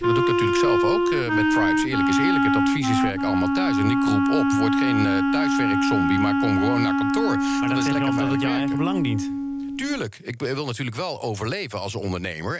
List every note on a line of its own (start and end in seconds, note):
0.01 1.26 F4
1.26 1.88 D#4
1.88 2.80 C#4
2.80 3.11 C4
3.13 10.01 C#4